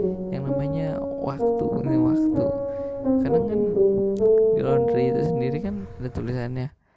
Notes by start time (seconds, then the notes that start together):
0.00 F#3
0.46 C#4
1.39 A#3
1.85 D#4
2.34 C#4
3.03 C4
3.28 A#3
3.49 G#3
3.74 G3
4.19 A3
4.66 A#3